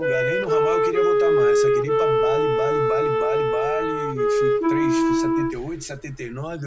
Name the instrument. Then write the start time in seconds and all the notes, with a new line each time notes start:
clarinet
0.00 B4
0.47 A4
0.92 G#4
1.85 A4
4.15 G#4
4.61 E4